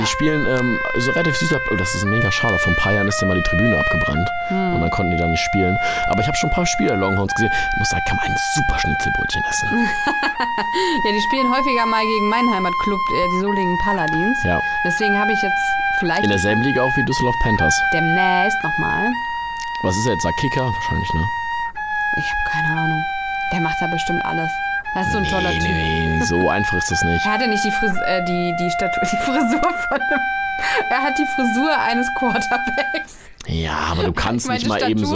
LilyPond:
\new Staff \with { instrumentName = "trumpet" } { \time 4/4 \tempo 4 = 58 c''2 d''4 dis''4 | f''2. g''4~ | g''4 gis''4 ais''4 c'''4~ | c'''4 ais''8 gis''4 g''4 gis''8~ |
gis''8 ais''8 g''4 gis''8 ais''4.~ | ais''4 gis''4 g''2 | gis''2 g''4 f''4~ | f''4 g''2. | }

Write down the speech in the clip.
Die spielen ähm, so relativ süß ab. Oh, das ist mega schade. Vor ein paar Jahren ist ja mal die Tribüne abgebrannt. Mhm. Und dann konnten die da nicht spielen. Aber ich habe schon ein paar Spiele Longhorns gesehen. Ich muss sagen, kann man ein super Schnitzelbrötchen essen. Ja, die spielen häufiger mal gegen meinen Heimatclub, äh, die Solingen Paladins. Ja. Deswegen habe ich jetzt vielleicht In derselben Liga auch wie Düsseldorf Panthers. demnächst nochmal. Was ist er jetzt? Sag Kicker? Wahrscheinlich, ne? Ich habe keine Ahnung. Der macht da bestimmt alles. Das ist so ein toller nee, Typ. nee, nee, so einfach ist das nicht. Er hatte nicht die, Fris äh, die, die, Statu die Frisur von einem. Er hat die Frisur eines Quarterbacks. Ja, aber du kannst nicht mal eben so.